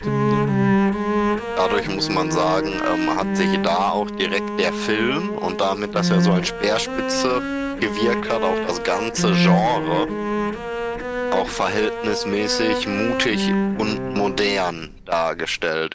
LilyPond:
\new Staff \with { instrumentName = "cello" } { \time 4/4 \tempo 4 = 131 gis4 g4 gis4 ais4 | dis2 dis'4 g4 | gis1~ | gis4 f4 ais4 c'4 |
cis'4 gis4 a4 ais4 | f4 dis4 gis4 ais4 | b4 ais2 b4 | c'4 g4 c2 | }